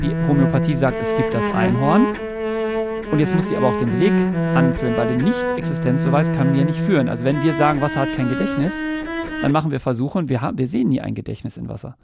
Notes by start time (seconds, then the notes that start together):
0.01 E3
0.89 A3
1.32 G#3
1.53 F#3
1.71 G#3
2.17 A3
3.04 G#3
3.22 F#3
3.43 G#3
3.89 F#3
4.32 E3
4.76 A3
5.21 B3
5.60 E3
7.32 E4
7.78 D#4
8.19 C#4
8.66 D#4
9.05 E4
9.28 D#4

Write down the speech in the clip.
Die Homöopathie sagt, es gibt das Einhorn. Und jetzt muss sie aber auch den Beleg anführen, weil den Nicht-Existenzbeweis kann wir nicht führen. Also wenn wir sagen, Wasser hat kein Gedächtnis, dann machen wir Versuche und wir, haben, wir sehen nie ein Gedächtnis in Wasser.